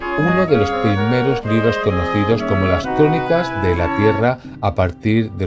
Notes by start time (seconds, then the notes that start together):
0.00 C#3 F4 G#4 C#5
0.23 F#4 D#5
0.47 C#4 G#4 C#5 F5
0.71 C4
0.94 A#3 A#4 F#5
1.41 G#3 G#4 C5 D#5
1.86 C4 D#5 G#5
2.36 C#4 C#5 E5
2.83 D#4 F#4 B4 F#5
3.28 E4 G#5
3.75 C#4 C#5 A5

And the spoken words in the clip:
uno de los primeros libros conocidos como las Crónicas de la Tierra a partir de